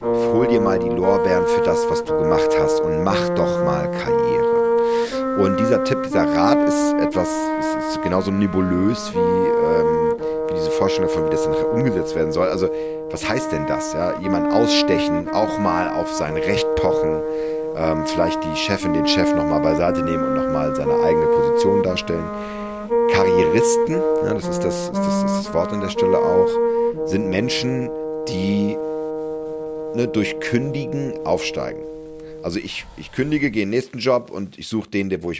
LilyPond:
\new Staff \with { instrumentName = "bassoon" } { \time 4/4 \tempo 4 = 59 ais,4 ais4 dis4 f4 | ais4 c'4 d'4 dis'4 | gis4 ais4 dis2~ | dis4 dis'4 d'4 dis'4 |
dis4. dis'4 d'4 c'8~ | c'8 ais4 gis4 ais4 dis8 | f8 g8 gis8 ais4 dis4.~ | dis1 | }